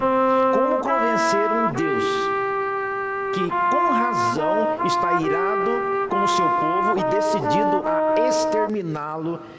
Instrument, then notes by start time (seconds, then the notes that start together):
trombone
0.00 C4
0.87 E4
1.74 G4
3.49 F4
4.38 D#4
4.78 F4
5.22 G4
6.09 F4
6.98 D#4
7.42 D4
7.82 D#4